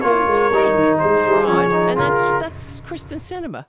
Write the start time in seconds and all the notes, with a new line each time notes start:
0.00 A#3 F4 A#4 C#5
0.27 G#3
0.51 G3 D#4
0.74 D#3
0.98 G#3 G#4 C5
1.26 G3
1.45 F3 C#4 C#5
1.72 D#4
1.95 C#3 F4 A#4